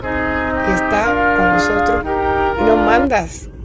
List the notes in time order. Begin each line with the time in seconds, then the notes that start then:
0.00 C4 D#4 G#4 D#5
0.55 G4
1.01 D4 F4 A#4 F5
1.52 G#4
2.02 D#4 G4 A#4 G5
2.56 D4 F4 F5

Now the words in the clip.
Y está con nosotros y nos mandas